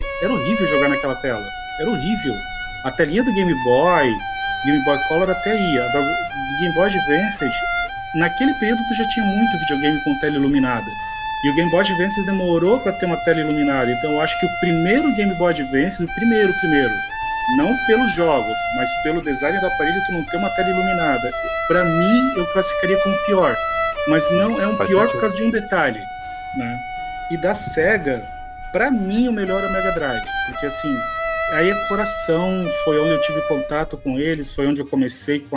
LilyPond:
\new Staff \with { instrumentName = "violin" } { \time 4/4 \tempo 4 = 57 cis''4 fis''2 a''4 | g''4 f''4 g''4 f''8 g''8~ | g''2 a''2 | f''2.~ f''16 g''8.~ |
g''16 a''8 g''8 f''4 g''4 f''8.~ | f''16 e''4 d''4 e''8 d''8 cis''8.~ | cis''16 fis''2.~ fis''8. | e''8 fis''16 g''16 e''2 d''4 | }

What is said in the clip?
Era horrível jogar naquela tela. Era horrível. A telinha do Game Boy, Game Boy Color até ia. Do Game Boy Advance, naquele período tu já tinha muito videogame com tela iluminada. E o Game Boy Advance demorou para ter uma tela iluminada. Então eu acho que o primeiro Game Boy Advance, o primeiro, primeiro, não pelos jogos, mas pelo design do aparelho, tu não ter uma tela iluminada. Para mim, eu classificaria como pior. Mas não é um Faz pior sentido. por causa de um detalhe, né? E da Sega, para mim o melhor é o Mega Drive, porque assim, aí é coração, foi onde eu tive contato com eles, foi onde eu comecei com